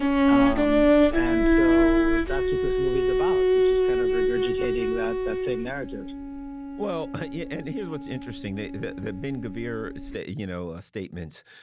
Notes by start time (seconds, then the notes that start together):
0.00 C#4
0.56 D4
1.13 E4
2.27 F#4
5.65 C#4